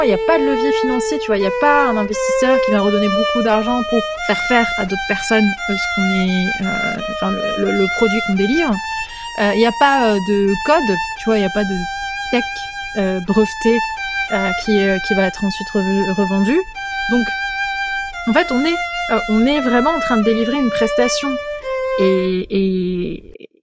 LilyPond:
\new Staff \with { instrumentName = "violin" } { \time 4/4 \tempo 4 = 86 a'2 b'4 c''4 | d''4 dis''4 f''4 g''4 | f''4 g''8 f''8 dis''4 f''4 | g''8 a''8 ais''2 a''4 |
g''2. a''4 | g''8 f''8 g''4 a''2 | g''2 f''2 | e''4 d''2 c''4 | }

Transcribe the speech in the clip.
il n'y a pas de levier financier, tu vois, il n'y a pas un investisseur qui va redonner beaucoup d'argent pour faire faire à d'autres personnes euh, ce qu'on est, euh, enfin le, le, produit qu'on délivre. Euh, il n'y a pas de code, tu vois, il n'y a pas de tech breveté qui qui va être ensuite revendu. Donc, en fait, on est on est vraiment en train de délivrer une prestation et et,